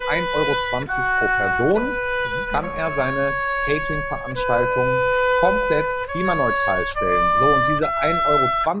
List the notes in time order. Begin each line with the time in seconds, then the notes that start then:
0.00 B4
0.87 F#4
1.74 B4
2.62 C#5
4.35 B4
6.07 C#5
6.94 D5
7.82 E5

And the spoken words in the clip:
1,20 Euro pro Person, mhm. kann er seine Catering-Veranstaltung komplett klimaneutral stellen. So, und diese 1,20 Euro